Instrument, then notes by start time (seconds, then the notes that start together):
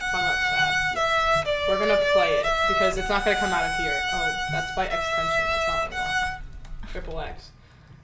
violin
0.00 F#5
0.95 E5
1.45 D5
2.43 E5
2.96 F#5
4.90 E5
5.91 F#5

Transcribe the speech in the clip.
talk about sad. Yeah. We're gonna play it because it's not gonna come out of here. Oh, that's by extension. That's not what we want. Triple X.